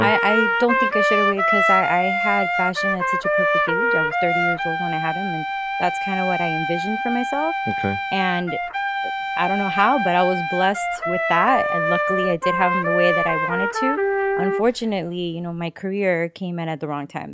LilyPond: \new Staff \with { instrumentName = "trumpet" } { \time 4/4 \tempo 4 = 131 ais'4. c''8 d''4 e''4 | f''2 d''8 c''8 d''4 | ais'4 f''4 g''2~ | g''1~ |
g''2~ g''8 f''8 g''4~ | g''2.~ g''8 f''8 | e''4 d''2 c''4 | d''4 c''8 ais'8 a'8 g'4. | }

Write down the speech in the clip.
I, I don't think I should have waited because I, I had Bastion at such a perfect age. I was 30 years old when I had him, and that's kind of what I envisioned for myself. Okay. And uh, I don't know how, but I was blessed with that. And luckily, I did have him the way that I wanted to. Unfortunately, you know, my career came in at the wrong time.